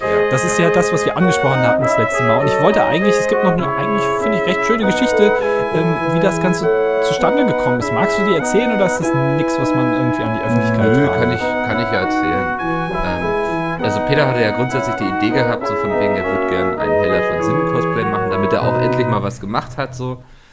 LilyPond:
<<
  \new Staff \with { instrumentName = "trumpet" } { \time 4/4 \tempo 4 = 100 dis''2 fis''4 e''4 | dis''2 cis''4 e''4 | fis''4 gis''2 fis''4~ | fis''4 e''4 fis''4 gis''4~ |
gis''2 fis''2~ | fis''4 gis''2 fis''4~ | fis''2 e''2 | dis''4 cis''2 b'4 | }
  \new Staff \with { instrumentName = "horn" } { \time 4/4 c''2 cis''8 dis''4 cis''8~ | cis''4 c''4 gis'2 | b'4. a'8 b'8 gis'8 cis''4 | b'4 gis'4 b'2~ |
b'4 cis''2 b'4~ | b'1~ | b'4. ais'8 gis'4 fis'4 | b'2 ais'4 fis'4 | }
  \new Staff \with { instrumentName = "trombone" } { \time 4/4 gis'2 fis'8 dis'8 e'8 gis'8 | a'8 dis'8 gis'8 fis'8 e'2 | dis'4 e'2. | dis'4 e'4 dis'4 e'4~ |
e'2. dis'8 e'8 | fis'4. e'16 dis'16 e'4 dis'4~ | dis'8 e'8 fis'8 dis'8 e'8 dis'8 cis'4 | dis'8 gis'4. fis'8 e'8 dis'4 | }
  \new Staff \with { instrumentName = "tuba" } { \time 4/4 gis2 ais8 c'8 cis'4 | fis4 gis4 cis4 cis'4 | b8 a8 gis8 fis8 e4 a4 | b4 cis'4 b4 e'4 |
dis'4 cis'8 b8 a4 b8 cis'8 | dis'8 b8 e8 fis8 gis8 e8 b4~ | b8 cis'8 dis'8 b8 cis'8 b8 ais4 | gis8 fis8 e4 fis4 b,4 | }
>>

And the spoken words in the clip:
ja, ja, das ist ja. das, was wir angesprochen hatten das letzte Mal. Und ich wollte eigentlich, es gibt noch eine, eigentlich finde ich, recht schöne Geschichte, ähm, wie das Ganze zustande gekommen ist. Magst du die erzählen oder ist das nichts, was man irgendwie an die Öffentlichkeit Nö, kann ich, kann ich ja erzählen. Ähm, also Peter hatte ja grundsätzlich die Idee gehabt, so von wegen, er würde gern einen Heller von Sinn-Cosplay machen, damit er auch endlich mal was gemacht hat, so.